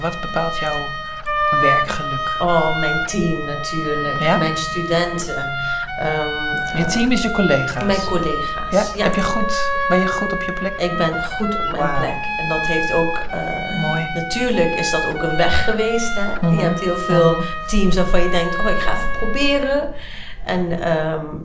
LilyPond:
\new Staff \with { instrumentName = "oboe" } { \time 4/4 \tempo 4 = 97 dis''2 d''4 dis''4 | f''4 dis''2.~ | dis''8 f''4 fis''2 f''8~ | f''8 dis''2 cis''4.~ |
cis''4. dis''8 f''16 fis''16 e''8 cis''8 gis''8~ | gis''4. fis''2 gis''8~ | gis''8 fis''4 f''4 dis''4.~ | dis''4 cis''2. | }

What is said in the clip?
Wat bepaalt jouw werkgeluk? Oh, mijn team natuurlijk. Ja? Mijn studenten. ehm, Je eh, team is je collega's. Mijn collega's. ja? Ja. Heb je goed, ben je goed op je plek? Ik ben goed op mijn plek. En dat heeft ook... eh, Mooi. Natuurlijk is dat ook een weg geweest. Hè? Mhm. Je hebt heel veel teams waarvan je denkt... Oh, ik ga even proberen. En ehm,